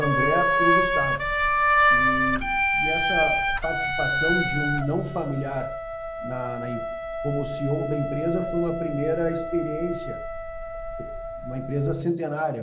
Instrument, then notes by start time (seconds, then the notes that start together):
oboe
0.00 C#5
1.18 D5
2.40 G5
3.62 F#5
4.81 E5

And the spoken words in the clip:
André para o Gustavo. E, e, essa participação de um não familiar na, na, como CEO da empresa foi uma primeira experiência, uma empresa centenária,